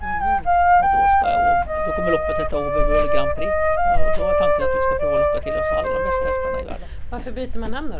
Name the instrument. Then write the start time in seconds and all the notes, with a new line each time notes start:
flute
0.00 G#5
0.20 G5
0.45 F5
0.82 G5
1.23 F5
1.66 D#5
2.51 D5
3.35 D#5
3.76 F5
3.96 D#5
4.18 D5
4.59 C5
4.98 D5
5.43 D#5
5.84 C5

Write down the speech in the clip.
Mm. Och då, ska jag, då kommer loppet heta Åby World Grand Prix. Och då är tanken att vi ska prova att locka till oss alla de bästa hästarna i världen. Varför byter man namn då?